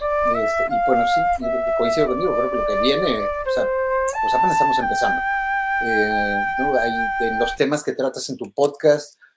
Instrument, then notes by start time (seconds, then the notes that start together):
flute
0.00 D5
0.34 E5
0.69 F5
1.41 E5
2.07 D5
3.45 C5
4.13 A5
4.81 G5